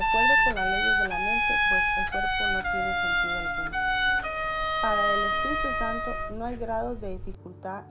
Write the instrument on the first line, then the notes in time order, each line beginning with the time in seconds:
oboe
0.00 A5
0.56 F#5
1.10 G#5
2.11 F#5
2.64 F5
3.72 F#5
4.23 D#5